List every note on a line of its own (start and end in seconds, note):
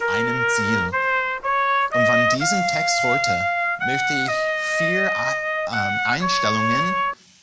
0.00 0.92 A#4
0.92 1.39 C5
1.43 1.90 C#5
1.91 2.39 D#5
2.40 3.80 F5
3.80 4.27 F#5
4.27 5.70 D#5
5.71 6.19 F#5
6.20 7.14 C#5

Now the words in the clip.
einem Ziel. Und von diesem Text heute möchte ich vier ähm, Einstellungen